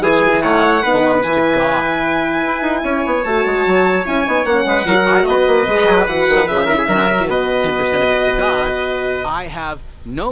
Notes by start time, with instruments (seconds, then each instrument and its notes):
0.00 bassoon E3, horn E4, trumpet G#4, violin G#5
0.42 bassoon A3, trumpet C#5, violin F#5
0.82 bassoon B3, horn D#4, trumpet B4
1.22 bassoon E3, horn E4, violin G#5
2.46 bassoon E4
2.61 bassoon D#4
2.84 bassoon C#4, trumpet C#5
3.06 bassoon B3
3.23 bassoon A3, horn F#4, violin A5
3.45 bassoon G#3
3.66 bassoon F#3
4.05 bassoon C#4, horn E4, violin G#5
4.26 bassoon B3, horn D#4
4.45 bassoon A#3, horn C#4, violin F#5
4.65 bassoon G#3, trumpet B4
4.86 bassoon F#3, horn F#4, trumpet A#4
5.25 bassoon B3, trumpet B4, violin D#5
5.46 bassoon A#3
5.67 bassoon G#3, horn G#4
5.88 bassoon F#3
6.06 bassoon E3, horn F#4, violin F#5
6.28 bassoon D#3
6.47 bassoon C#3, horn G#4, violin E5
6.65 horn E4, trumpet A#4
6.77 trumpet G#4
6.87 bassoon F#3, horn C#4, trumpet A#4
7.08 horn F#4
7.26 bassoon B2, trumpet B4, violin D#5